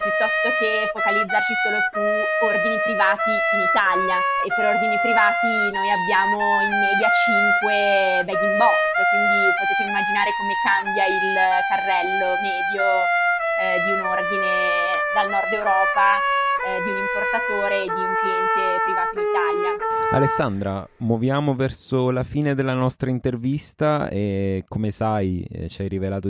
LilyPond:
\new Staff \with { instrumentName = "trumpet" } { \time 4/4 \tempo 4 = 94 dis''4. e''8 fis''4 dis''4~ | dis''4 e''4 cis''4 f''4~ | f''4 ais''4 a''8 g''8 f''4 | g''4 dis''4 f''4 g''8 gis''8 |
ais''4 gis''4 g''2 | f''4 e''4 d''2 | e''8 d''8 cis''4 b'2 | a'2 gis'4 a'4 | }